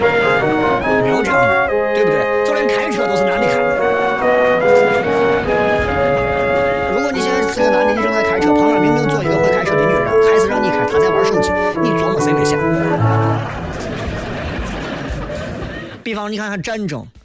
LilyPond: <<
  \new Staff \with { instrumentName = "trumpet" } { \time 4/4 \tempo 4 = 143 f''4 fis''4 gis''8 fis''8 f''4 | dis''2. f''4~ | f''4 fis''4 dis''4 f''4 | fis''4 gis''4 f''2~ |
f''4 fis''4 gis''4 e''4 | fis''2 e''4 d''4 | cis''4 b'4 cis''4 d''4 | cis''4 b'2 a'4 | }
  \new Staff \with { instrumentName = "horn" } { \time 4/4 cis''8 c''8 ais'4 gis'4 cis''4 | c''2. cis''4~ | cis''2 b'2 | ais'4 dis''4 cis''2~ |
cis''4 a'4 b'4 a'4~ | a'2 gis'8 a'8 b'4 | a'4 fis'8 gis'8 a'4. gis'8 | a'2~ a'8 gis'8 e'4 | }
  \new Staff \with { instrumentName = "trombone" } { \time 4/4 ais'8 gis'8 fis'8 f'8 dis'4 f'8 fis'8 | gis'1~ | gis'4 fis'2 b4 | cis'4 gis'2.~ |
gis'4 cis'4 d'4 e'4 | d'4. cis'8 b4 e'4~ | e'4 d'4 e'4 d'4 | e'4 fis'4 e'8. d'16 cis'4 | }
  \new Staff \with { instrumentName = "tuba" } { \time 4/4 ais4 dis'8 cis'8 c'4 cis'4 | gis2. cis'4 | b4 ais4 b4 gis4 | ais4 b4 cis'2~ |
cis'4 fis4 b4 cis'4 | d'4 d4 e8 fis8 gis4 | a4 b4 a8 g8 fis4 | e4 d4 e4 a,4 | }
>>